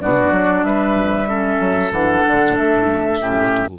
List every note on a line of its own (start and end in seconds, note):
0.00 0.31 B3
0.00 1.27 D4
0.00 0.65 F#4
0.00 0.63 D5
0.31 0.63 F#3
0.63 1.59 G3
0.63 1.28 B4
0.63 1.91 E5
1.27 1.91 C#4
1.27 3.20 A4
1.59 1.91 F#3
1.91 2.23 E3
1.91 3.21 D4
1.91 2.56 F#5
2.27 2.57 D3
2.57 3.20 A3
2.57 3.68 E5
3.20 3.68 A2
3.20 3.68 C#4
3.20 3.68 G4